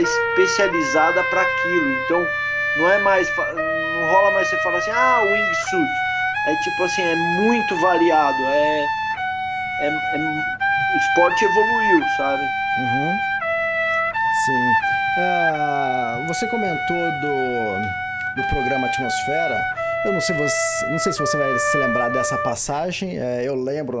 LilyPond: \new Staff \with { instrumentName = "trumpet" } { \time 4/4 \tempo 4 = 85 ais'4 c''2 d''4~ | d''4 dis''2 e''4 | fis''4 gis''2 a''4~ | a''4 fis''2 g''4 |
a''4 g''2 e''4 | a''4 g''4 fis''2~ | fis''2 g''4 fis''4 | e''2 d''2 | }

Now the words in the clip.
especializada para aquilo. Então não é mais, não rola mais você falar assim, ah, wingsuit. É tipo assim, é muito variado, é, é, é- o esporte evoluiu, sabe? Uhum. Sim. Ah, você comentou do, do programa Atmosfera. Eu não sei, você, não sei se você vai se lembrar dessa passagem. É, eu lembro